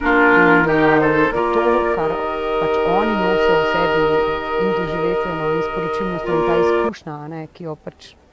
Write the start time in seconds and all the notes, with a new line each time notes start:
0.00 A#3 D4 F4 A#4
0.63 D#3 D#4 G4
0.98 A4 C5
1.31 A#3 F4 A#4 D5
1.96 D#3 G4 D#5
6.23 A#3 F4 D5